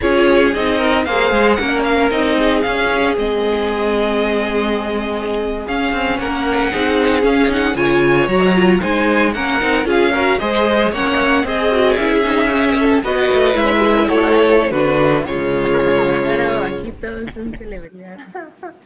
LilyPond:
<<
  \new Staff \with { instrumentName = "violin" } { \time 4/4 \tempo 4 = 114 cis''4 dis''4 f''4 fis''8 f''8 | dis''4 f''4 dis''2~ | dis''2~ dis''8. f''4 fis''16~ | fis''4.~ fis''16 f''8 fis''8 gis''4 ais''16~ |
ais''8. gis''4 fis''4 f''4 dis''16~ | dis''8. fis''4 dis''4 e''4~ e''16~ | e''8. dis''4 e''4 cis''4~ cis''16 | b'4 cis''2. | }
  \new Staff \with { instrumentName = "violin" } { \time 4/4 gis'4. ais'8 c''4 ais'4~ | ais'8 gis'2.~ gis'8~ | gis'2.~ gis'8. ais'16~ | ais'8. gis'2 cis''4~ cis''16~ |
cis''8. c''4 ais'4 gis'8 ais'8 c''16~ | c''8. cis''4 gis'2~ gis'16~ | gis'16 a'8 b'2 a'4~ a'16 | fis'4 f'2. | }
  \new Staff \with { instrumentName = "viola" } { \time 4/4 f'4 dis'4 gis'4 cis'4 | dis'4 cis'4 c'2~ | c'2~ c'8. cis'4~ cis'16~ | cis'8. dis'4 cis'8 dis'8 f'4 fis'16~ |
fis'16 f'8 dis'4 cis'8 dis'8 f'8 fis'8 gis'16~ | gis'8. cis'4 gis'8 fis'8 e'8 dis'8 cis'16~ | cis'8. fis'4 e'2~ e'16 | d'4 gis2. | }
  \new Staff \with { instrumentName = "cello" } { \time 4/4 cis'4 c'4 ais8 gis8 ais4 | c'4 cis'4 gis2~ | gis2~ gis8. cis'8 c'8 ais16~ | ais8. c'4 cis'4 cis4 fis16~ |
fis8. gis4 ais8 c'8 cis'4 gis16~ | gis8. ais4 c'4 cis'4~ cis'16~ | cis'8. b8 a8 gis4 a4~ a16 | d4 cis2. | }
>>